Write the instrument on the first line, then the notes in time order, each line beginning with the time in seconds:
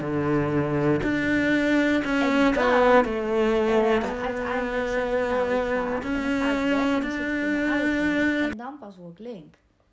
cello
0.00 D3
1.03 D4
2.04 C#4
2.55 B3
3.05 A3
4.01 B3
6.02 C#4
7.02 D4